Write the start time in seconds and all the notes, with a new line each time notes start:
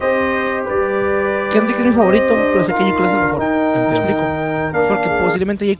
0.00 C4 G4 C5 D#5
0.65 G3 B4 D5
1.99 C4 C5 D#5
2.36 D4
2.67 D#4 F4 A#4 F5
3.04 D4
3.37 D#4 G5
4.04 D#3
4.71 A#3 D4 F5
5.06 G#4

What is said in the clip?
Kendrick es mi favorito, pero sé que J. Cole es el mejor. ¿Me Entiendo. explico? Porque posiblemente J.